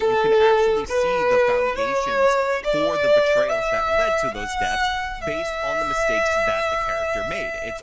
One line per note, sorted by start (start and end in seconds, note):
0.00 0.85 A4
0.88 1.75 B4
1.75 2.62 C#5
2.64 3.48 D5
3.48 4.34 E5
4.34 5.21 F#5
5.21 7.81 E5